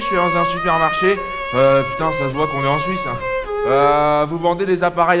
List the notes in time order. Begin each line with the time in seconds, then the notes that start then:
0.00 C#5
0.57 D#5
1.15 C#5
2.04 C5
2.34 C#5
3.20 C5
3.44 G#4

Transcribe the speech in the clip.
je suis dans un supermarché. Euh, putain, ça se voit qu'on est en Suisse. hein. Vous vendez des appareils